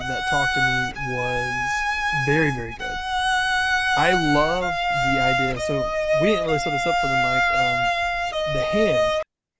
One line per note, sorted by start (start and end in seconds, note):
0.00 0.92 F#5
0.95 2.79 G#5
2.79 4.61 F#5
4.61 5.53 F5
5.56 6.47 D#5
6.47 8.32 F5
8.32 9.23 D#5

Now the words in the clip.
that Talk to Me was very, very good. I loved the idea. So we didn't really set this up for the mic. Um, the hand.